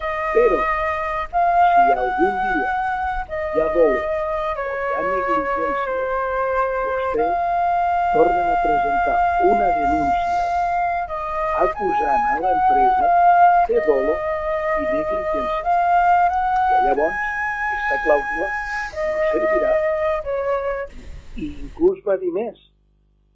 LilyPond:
\new Staff \with { instrumentName = "flute" } { \time 4/4 \tempo 4 = 92 dis''2 f''4 fis''4~ | fis''4 dis''2 cis''4~ | cis''4 c''2 f''4~ | f''1~ |
f''4 dis''4 gis''4 fis''4 | f''4 dis''2. | f''4 fis''4 gis''2~ | gis''4 dis''2 cis''4 | }